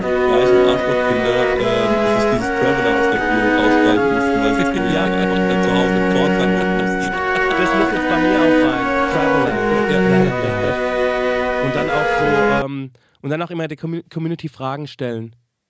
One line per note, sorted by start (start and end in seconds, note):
0.00 0.79 B3
0.00 0.42 B3
0.00 0.77 F#4
0.00 1.58 D#5
0.43 0.80 C#4
0.77 1.16 B3
0.77 1.58 F#4
0.77 2.35 B4
1.16 1.55 A#3
1.59 2.35 G#3
1.59 2.37 G#4
1.59 2.40 E5
2.35 3.14 A#3
2.35 3.16 C#4
2.35 3.16 A#4
2.35 3.94 F#5
3.16 3.95 B3
3.16 3.96 D#4
3.16 4.74 G#4
3.94 4.74 C#4
3.94 7.12 C#4
3.94 4.73 F5
4.74 7.11 F#3
4.74 7.12 A#4
4.74 10.27 F#5
7.11 7.90 A#3
7.11 7.50 F#4
7.11 7.91 C#5
7.50 7.89 E4
7.90 8.70 B3
7.90 8.69 D#4
7.90 8.71 B4
8.69 9.49 A#3
8.69 9.48 C#4
8.69 9.09 C#5
9.09 9.48 B4
9.49 9.87 G#3
9.49 11.86 F#4
9.49 10.29 A#4
9.87 10.27 F#3
10.28 11.85 B3
10.28 12.62 B4
10.28 11.87 D#5
11.85 12.24 A#3
11.85 12.62 G#4
11.85 12.62 F5
12.26 12.62 G#3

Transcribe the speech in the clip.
reichen Arschlochkinder ähm, sich dieses Traveler aus der Bio rausstreichen mussten, weil sie zwei Ja. Jahre einfach wieder zu Hause in Pforzheim hocken mussten. Das muss jetzt bei mir auch rein. Traveler, Vanlife. Und dann auch so, ähm, und dann auch immer der Commu- Community Fragen stellen.